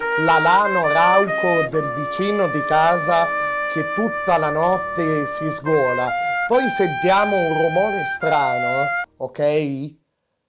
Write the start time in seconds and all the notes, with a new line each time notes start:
0.00 A#4
0.63 C5
0.83 D5
1.27 D#5
1.73 D5
5.65 C5
6.07 F5
6.52 G5
8.21 F5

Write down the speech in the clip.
l'alano rauco del vicino di casa che tutta la notte si sgola, poi sentiamo un rumore strano, ok?